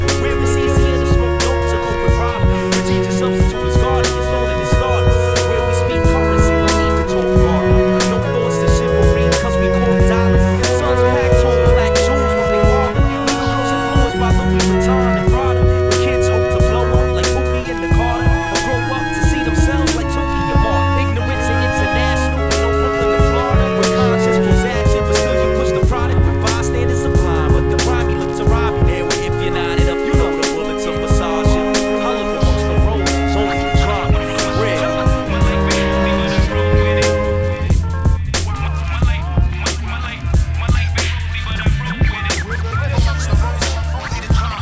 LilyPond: <<
  \new Staff \with { instrumentName = "violin" } { \time 4/4 \tempo 4 = 51 cis''2. dis''4~ | dis''4 e''4 dis''4 cis''4~ | cis''4 dis''4 e''4 fis''4~ | fis''8 e''8 dis''2 gis''4~ |
gis''4 a''4 gis''4 e''4 | dis''8 e''16 fis''16 dis''4 cis''2~ | cis''2 dis''2 | f''4 dis''4 cis''4 c''4 | }
  \new Staff \with { instrumentName = "violin" } { \time 4/4 gis'4 ais'2 b'4~ | b'1 | ais'4 b'2 cis''4 | ais'4 b'2.~ |
b'4 cis''4 dis''4 cis''4~ | cis''4 c''4 gis'2~ | gis'1~ | gis'2 ais'4 gis'4 | }
  \new Staff \with { instrumentName = "viola" } { \time 4/4 f'2 fis'2~ | fis'4 e'4 fis'4 gis'4 | fis'2 gis'4 cis'4 | fis'2. e'4~ |
e'2 dis'4 gis'4 | a'4 gis'8 fis'8 f'2~ | f'2 c'2 | cis'4 dis'2. | }
  \new Staff \with { instrumentName = "cello" } { \time 4/4 cis'4 ais4 fis4 b4 | ais4 gis4 fis4 e4 | fis4 b8 ais8 gis4 ais4 | fis4 b2 e'4 |
dis'4 cis'4 c'4 cis'4 | fis4 gis4 cis2~ | cis4 cis'4 gis2 | cis'4 c'4 g4 gis4 | }
>>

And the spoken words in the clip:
Where it's easier to smoke dope to cope with problems. Where teacher substitute is guarding and stoning and starters. Where we speak currency, no need to talk barter. No thoughts to chivalry, cause we caught dollars. Sons pack tools, lack jewels from their father. Little girls influenced by Louis Vuitton and Prada. Where kids hope to blow up like Pookie and the Carter. Or grow up to see themselves like Tukey or Marta. Ignorant to international, but no Brooklyn to Florida. Where conscience pulls at you, but still you push the product. With bystanders sublime, but the grimy look to rob you. And if you're knotted up, you know the bullets will massage you. I live amongst the roses, only the drama. Real.